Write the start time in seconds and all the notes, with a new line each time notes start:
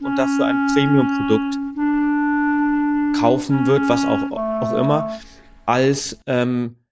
0.00 C#4
1.74 D4
3.45 C#4
4.32 A3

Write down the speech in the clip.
und dafür ein Premium-Produkt kaufen wird, was auch, auch immer, als ähm,